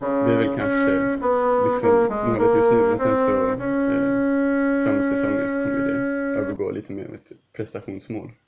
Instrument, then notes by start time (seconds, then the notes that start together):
bassoon
0.00 C#3
0.58 C#4
1.21 B3
1.82 A#3
2.08 G#3
2.38 A#3
2.98 C4
3.58 C#4